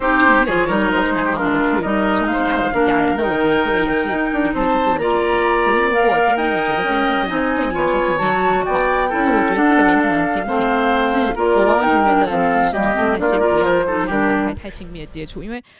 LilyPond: <<
  \new Staff \with { instrumentName = "flute" } { \time 4/4 \tempo 4 = 132 c''4 cis''4 c''4 ais'4 | dis''4 f''2 g''4~ | g''2 a''4 ais''4~ | ais''4 f''4 g''2 |
gis''2 a''4 g''4~ | g''4 fis''4 f''2~ | f''4 d''4 g''4 f''4 | dis''4 d''4 c''4 ais'4 | }
  \new Staff \with { instrumentName = "oboe" } { \time 4/4 g'4 gis'8 ais'4 gis'16 g'16 f'4 | ais'4 c''4 ais'2~ | ais'2 c''4 d''4~ | d''2 dis''2~ |
dis''4 cis''2 d''4 | a'2. c''4~ | c''4 ais'2 a'4 | g'4 f'8 ais'4 a'8 g'4 | }
  \new Staff \with { instrumentName = "clarinet" } { \time 4/4 dis'4 f'8 dis'4. d'4 | dis'2 d'4 dis'4~ | dis'2. f'4~ | f'4 ais'2. |
dis'4 f'4 fis'2 | e'4 d'2 c'4~ | c'4 f'4 dis'8 d'8 c'4 | ais8 c'8 d'16 dis'16 f'4 dis'8 d'4 | }
  \new Staff \with { instrumentName = "bassoon" } { \time 4/4 c'4 f8 g8 gis2 | g4 gis4 ais4 dis4~ | dis4 dis'8 d'8 c'4 ais4~ | ais2 dis'4 cis'4 |
c'4 b4 fis4 b4 | cis'4 d'2 a4~ | a4 ais4 dis4 f4 | g8 a8 ais4 f4 g4 | }
>>